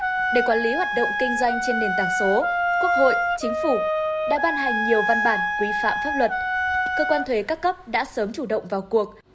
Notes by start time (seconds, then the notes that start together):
0.00 F#5
0.48 G#5
1.46 F#5
2.40 F5
3.40 D#5
4.36 G#5
6.29 F#5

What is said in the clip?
Để quản lý hoạt động kinh doanh trên nền tảng số, Quốc hội, Chính phủ đã ban hành nhiều văn bản quy phạm pháp luật. Cơ quan thuế các cấp đã sớm chủ động vào cuộc,